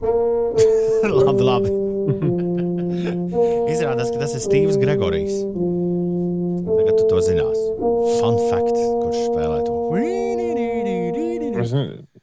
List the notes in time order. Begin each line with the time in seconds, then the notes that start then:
0.02 A#3
0.53 A3
1.11 G3
2.21 F3
3.31 A#3
4.44 G3
5.54 F3
6.66 A3
7.80 A#3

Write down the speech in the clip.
labi, labi. Izrādās, ka tas ir Steve's Gregorijs. Tagad tu to zinās. Fun fact, kurš spēlē to. Es ne,